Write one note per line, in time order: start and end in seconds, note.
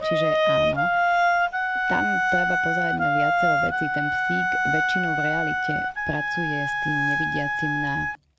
0.00 0.74 D#5
0.75 1.49 F5
1.52 2.98 F#5
2.98 3.70 F5
3.70 5.92 F#5
5.95 8.15 G#5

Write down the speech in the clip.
Čiže áno. Tam treba pozerať na viacero vecí. Ten psík väčšinou v realite pracuje s tým nevidiacim na